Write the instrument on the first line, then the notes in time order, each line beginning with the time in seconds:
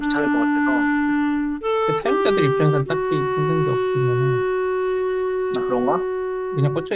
clarinet
0.00 D4
1.61 A4
2.03 G4
2.85 F#4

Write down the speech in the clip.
귀찮을 것 같아서 근데 사용자들 입장에서는 딱히 힘든 게 없기는 해요. 아, 그런가? 그냥 꽂혀